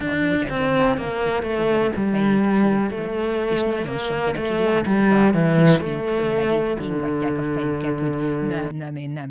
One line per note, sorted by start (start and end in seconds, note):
0.00 0.46 D4
0.49 0.97 C4
0.97 1.43 A#3
1.43 1.91 A3
1.96 2.90 G3
2.90 3.86 A3
3.86 4.34 A#3
4.36 4.84 A3
4.85 5.34 G3
5.34 5.80 E3
5.80 6.77 A3
6.78 8.71 D3